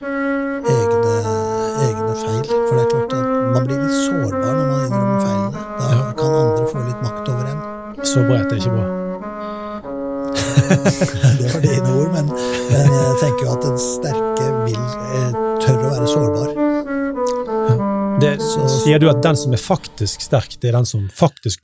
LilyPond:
\new Staff \with { instrumentName = "bassoon" } { \time 4/4 \tempo 4 = 98 cis'4 ais4 a2 | ais4 c'4 cis'4 c'4 | g4 gis4 dis4 gis4~ | gis4 cis'4 fis4 gis4 |
cis2. fis4 | b,4 b4 b,4 a4 | gis4 a4 d4 d'8 cis'8 | b8 a8 g4 a4 d4 | }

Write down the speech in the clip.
egne, egne feil. For det er klart at man blir litt sårbar når man innrømmer feilene. Da Ja. kan andre få litt makt over en. Sårbarhet er ikke bra. Det var dine ord, men, men jeg tenker jo at den sterke vil tør tørre å være sårbar. Ja. Det, Så- sier du at den som er faktisk sterk, det er den som faktisk